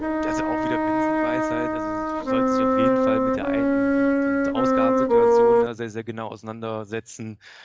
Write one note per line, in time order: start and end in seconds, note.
0.00 2.25 D#4
2.25 3.38 C4
3.41 4.54 C#4
4.54 5.08 C4
5.08 5.64 A#3